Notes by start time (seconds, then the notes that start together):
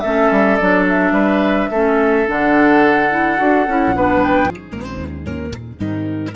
0.00 A3 C#4 A4 E5
0.31 G3
0.56 F#3 D4 D5
0.88 E5
1.11 G3 B4
1.70 A3 C#4 A4
2.26 D3 D4 F#5
3.10 E4
3.37 D4 F#4
3.67 C#4 E4
3.94 B3 D4 B4
4.23 G5